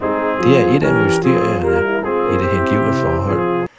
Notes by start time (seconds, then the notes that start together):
0.00 G#3 C4 D#4 G#4
0.38 F3 F4
0.81 E3 C#4 G4 A#4
1.22 F3 C4 F4 G#4
1.61 G3 A#3 A#4
1.84 E4
2.03 G#3 C4 F4 G#4
2.25 A#3
2.42 C4 E4 G4
2.85 C3
3.27 F3 F4 G#4